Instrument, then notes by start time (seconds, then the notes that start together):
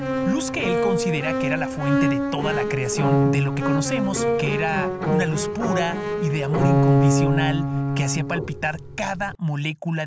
double bass
0.00 C4
0.62 A#3
1.19 C4
1.78 C#4
2.41 G#3
2.99 C#3
3.59 C#4
3.84 C4
4.15 A#3
4.47 G#3
4.73 F#3
5.05 D#3
5.32 G#3
5.65 F#3
5.93 G#3
6.57 C#3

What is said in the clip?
luz que él considera que era la fuente de toda la creación de lo que conocemos, que era una luz pura y de amor incondicional que hacía palpitar cada molécula